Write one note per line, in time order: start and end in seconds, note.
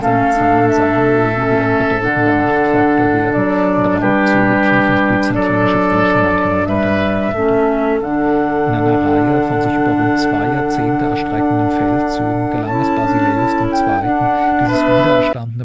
0.00 2.00 A3
0.00 0.33 C#4
0.00 4.00 A4
0.00 0.68 F5
0.33 1.33 D4
0.68 2.01 E5
1.33 1.99 C#4
1.99 3.35 D3
1.99 7.32 D4
1.99 3.32 F#5
3.32 4.00 F#3
3.32 3.99 D5
4.00 5.33 G3
4.00 5.33 G4
4.00 5.33 B4
5.34 6.67 F#3
5.34 6.68 A4
5.34 6.66 D5
6.66 7.33 G3
6.66 7.34 B4
6.66 7.99 E5
7.33 7.99 A3
7.33 8.02 C#4
7.33 14.67 A4
8.00 11.33 D3
8.00 12.70 D4
8.00 12.65 F#5
11.36 12.66 D4
12.65 13.99 C#4
12.65 13.02 E4
12.65 13.65 A5
13.02 13.33 D4
13.33 14.00 E4
13.71 14.01 G5
14.01 15.33 D4
14.01 14.70 D4
14.01 14.68 F#5
14.67 15.33 B3
14.67 15.33 B4
14.67 15.33 E5